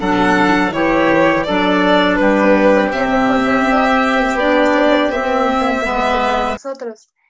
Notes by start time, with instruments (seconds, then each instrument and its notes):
0.00 bassoon F#3, clarinet D4, oboe A4, violin F#5
0.71 bassoon E3, clarinet E4, oboe G4, violin C#5
1.43 bassoon F#3, clarinet D4, oboe A4, violin D5
2.15 bassoon G3, oboe G4, violin B4
2.92 bassoon C3, clarinet C4, violin E5
3.62 bassoon C4
4.34 bassoon B3, clarinet D4, violin D5
5.11 bassoon C4, clarinet C4, violin E5
5.82 bassoon G#3, clarinet B3, oboe B4